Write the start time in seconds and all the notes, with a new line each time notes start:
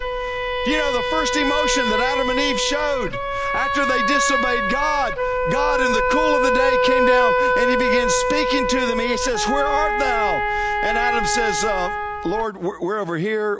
0.00 B4
3.11 C#5
5.16 B4
9.32 G#4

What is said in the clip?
Do you know the first emotion that Adam and Eve showed after they disobeyed God? God in the cool of the day came down and he began speaking to them. He says, where art thou? And Adam says, uh, Lord, we're over here.